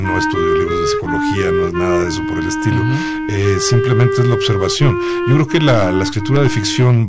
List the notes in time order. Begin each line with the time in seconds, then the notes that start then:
0.02 D#4
0.33 G4
0.66 G#4
1.04 D4
1.35 G4
1.71 F4
2.04 D#4
3.42 G4
4.78 F4
5.44 D#4
5.78 D4
6.15 D#4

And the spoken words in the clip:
no estudio libros de psicología, no es nada de eso por el estilo. eh, simplemente es la observación. Yo creo que la, la escritura de ficción